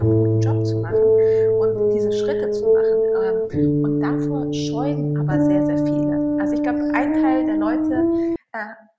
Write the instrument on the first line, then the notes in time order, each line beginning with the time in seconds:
tuba
0.00 A2
0.90 A3
1.74 G#3
2.61 A3
3.53 D3
5.31 D4
7.06 D#4
7.94 E4